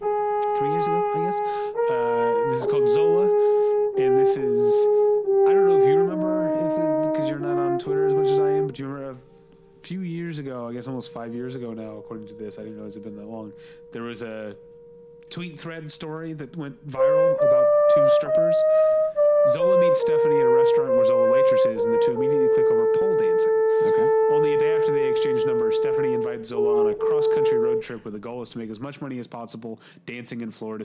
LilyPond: \new Staff \with { instrumentName = "horn" } { \time 4/4 \tempo 4 = 69 gis'2 ais'4 gis'4~ | gis'8 g'8 gis'4 g'4 dis'4~ | dis'8 f'8 g'4 ais'2~ | ais'1~ |
ais'2.~ ais'8 c''8 | d''4 dis''4 d''8 c''8 ais'4 | c''4 ais'8 a'2~ a'8~ | a'2~ a'8 gis'8 a'4 | }